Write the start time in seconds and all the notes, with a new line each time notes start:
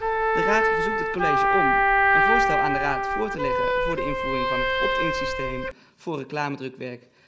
0.00 A4
1.18 G4
3.37 B4
3.95 C5